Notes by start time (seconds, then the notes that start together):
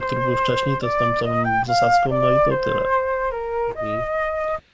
0.00 C5
0.81 D5
1.24 D#5
1.44 G5
1.67 F5
2.10 D5
2.50 C5
3.31 A#4
3.74 D#5